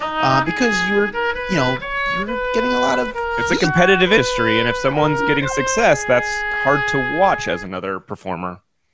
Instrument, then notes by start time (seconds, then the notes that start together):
oboe
0.00 D#4
0.45 G#4
1.13 A#4
1.34 B4
1.80 C#5
2.27 B4
3.14 A#4
3.61 F#4
4.05 B4
4.96 A#4
5.40 C5
5.86 G#4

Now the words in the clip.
Uh, because you were, you know, you were getting a lot of. It's heat. a competitive industry, and if someone's getting success, that's hard to watch as another performer.